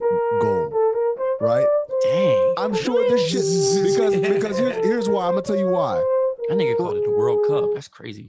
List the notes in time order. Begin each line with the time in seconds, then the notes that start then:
0.00 A#4
0.71 A4
0.93 A#4
1.17 C5
1.39 D5
1.89 C5
2.58 B4
2.71 A4
2.85 B4
3.30 G4
4.50 C5
4.73 A4
4.96 A#4
5.20 C5
5.44 C#5
5.88 C5
6.38 A#4
6.85 G#4